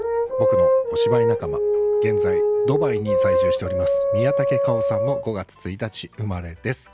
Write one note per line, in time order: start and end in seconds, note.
0.00 0.28 A#4
0.30 0.84 C5
0.84 1.39 A#4
1.40 3.05 G#4
3.05 3.60 C5
3.62 5.26 C#5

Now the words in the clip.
僕のお芝居仲間 現在ドバイに在住しております宮武香緒さんも5月1日生まれです。